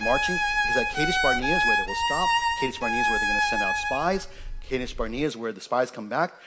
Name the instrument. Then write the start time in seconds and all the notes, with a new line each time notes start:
violin
0.00 G#5
0.94 F#5
1.42 G#5
1.87 A#5
2.81 G#5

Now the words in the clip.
marching, because at Kadesh Barnea is where they will stop. Kadesh Barnea is where they're going to send out spies. Kadesh Barnea is where the spies come back.